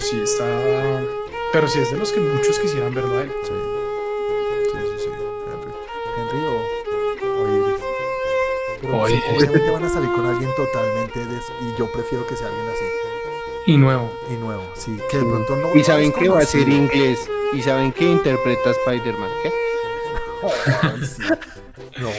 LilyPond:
\new Staff \with { instrumentName = "violin" } { \time 4/4 \tempo 4 = 92 gis'2 ais'4 gis'4~ | gis'8 g'8 gis'2.~ | gis'4 ais'4. gis'8 g'4 | c''4. ais'4 a'8 f'4 |
c''4 ais'2.~ | ais'2. c''4~ | c''4 ais'4. gis'8 ais'8 g'8 | c''4 ais'2. | }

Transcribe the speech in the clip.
sí está. Pero sí es de los que muchos quisieran verlo a él. Sí. Sí, sí, sí. Henry. Henry o, o Idris. Pero obviamente van a salir con alguien totalmente y yo prefiero que sea alguien así. Y nuevo. Y nuevo, sí. Que de pronto no. Y saben que va a ser inglés. Y saben que interpreta Spider-Man. ¿Qué? No,